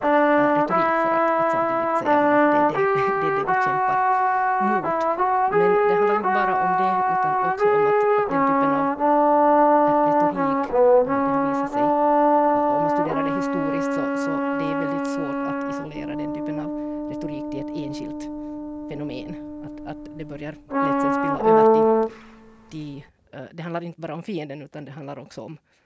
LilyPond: \new Staff \with { instrumentName = "trombone" } { \time 4/4 \tempo 4 = 87 d'4 e'2 d'4 | g'4 fis'2 e'8 fis'8 | gis'4 fis'2 gis'4 | cis'4 d'2 cis'8 b8 |
cis'4 d'2 cis'4~ | cis'2. d'4~ | d'1~ | d'2 cis'4 a4 | }